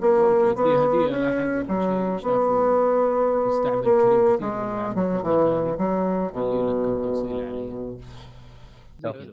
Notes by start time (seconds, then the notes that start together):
0.00 A#3
0.55 B3
1.09 C#4
1.68 F#3
2.22 B3
3.83 A#3
4.40 G#3
4.94 F#3
5.22 E3
5.77 F#3
6.32 B2